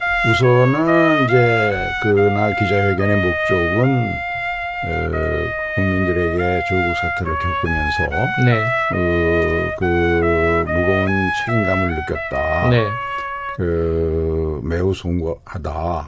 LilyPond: \new Staff \with { instrumentName = "trumpet" } { \time 4/4 \tempo 4 = 141 f''4 cis''4 dis''4 f''4 | fis''4 f''2 dis''4~ | dis''4 f''2. | dis''2. f''4~ |
f''4 cis''4 gis''4 fis''4 | e''4 dis''2 fis''4 | e''4 dis''4 gis''4 e''4 | fis''8 e''8 dis''4 cis''2 | }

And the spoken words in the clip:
우선은 이제 그날 기자회견의 목적은 어, 국민들에게 조국 사태를 겪으면서 네. 어, 그 무거운 책임감을 느꼈다. 네. 그 매우 송구하다.